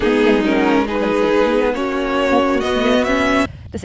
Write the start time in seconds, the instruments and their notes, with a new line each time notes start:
0.00 cello G#3, viola B3, violin D#4 G#4
0.44 viola C#4, violin A#4
0.86 viola D#4, violin G#4 B4
1.74 cello A#3, viola C#4, violin F#4 C#5
2.60 cello B3, viola B3, violin D#5
3.04 viola C#4, violin E5